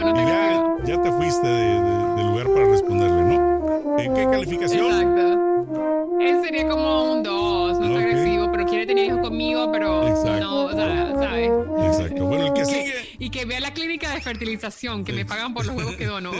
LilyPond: \new Staff \with { instrumentName = "horn" } { \time 4/4 \tempo 4 = 149 e'2 f'2~ | f'2 g'4 f'4~ | f'4 dis'8 d'8 c'4 f'4~ | f'2 dis'4 f'4 |
dis'2 f'2~ | f'2 g'8 f'8 dis'4~ | dis'2 cis'8 dis'8 f'8 cis'8 | ais4 dis'4 cis'2 | }